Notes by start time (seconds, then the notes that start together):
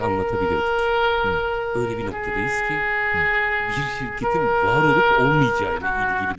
0.00 A#4
2.11 G#4
4.22 A#4
5.81 F#4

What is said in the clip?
anlatabilirdik. Öyle bir noktadayız ki bir şirketin var olup olmayacağıyla ilgili